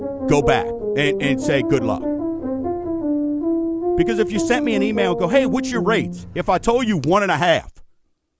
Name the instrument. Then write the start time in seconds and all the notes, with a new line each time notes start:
tuba
0.00 C#4
0.20 C4
0.40 A#3
0.80 G#3
1.02 G3
1.20 C4
1.42 D4
1.59 E4
1.79 C4
2.01 D4
2.19 E4
2.42 C4
2.64 F4
2.84 E4
3.01 D4
3.41 E4
3.81 F4
4.35 E4
4.53 D4
4.70 C4
4.95 A#3
5.34 C4
5.73 F3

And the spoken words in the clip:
go back and, and say good luck. Because if you sent me an email and go, hey, what's your rates? If I told you one and a half,